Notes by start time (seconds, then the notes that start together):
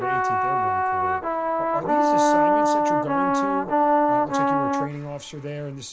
0.00 F#4
1.22 E4
1.86 D4
3.05 C#4
3.69 D4
4.28 C#4